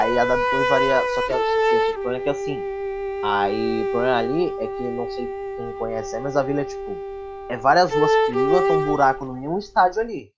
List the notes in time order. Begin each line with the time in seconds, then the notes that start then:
0.00 B4
1.32 A4
1.95 G4
7.89 A4
8.33 G4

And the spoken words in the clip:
Aí a W Torre varia. Só que, a- só que o problema é que assim. Aí o problema ali é que não sei quem conhece, mas a vila é tipo. É várias ruas que ligam, tem um buraco no meio um estádio ali.